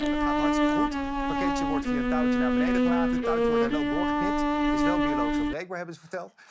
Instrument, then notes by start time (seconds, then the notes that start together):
viola
0.00 D4
0.91 C#4
1.84 B3
3.23 A#3
3.70 D4